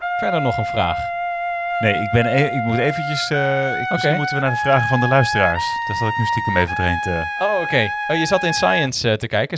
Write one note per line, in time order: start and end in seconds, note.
0.00 3.32 F5
3.32 4.43 F#5
4.43 5.54 G#5
5.54 6.65 A#5
6.67 8.87 G#5